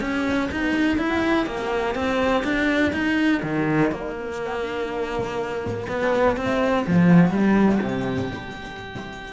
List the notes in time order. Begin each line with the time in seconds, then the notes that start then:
0.00 C#4
0.51 D#4
0.97 E4
1.46 A#3
1.94 C4
2.43 D4
2.92 D#4
3.42 D#3
3.91 A#3
5.87 B3
6.36 C4
6.87 F3
7.30 G3
7.81 C3